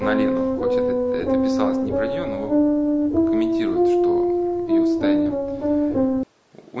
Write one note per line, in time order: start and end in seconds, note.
0.00 0.59 C4
0.59 1.22 B3
1.25 1.88 C4
1.90 2.48 C#4
2.48 3.11 D4
3.13 3.74 E4
3.74 4.68 F4
4.68 4.99 E4
5.00 5.29 D4
5.29 5.60 C#4
5.61 5.92 D4
5.94 6.23 C4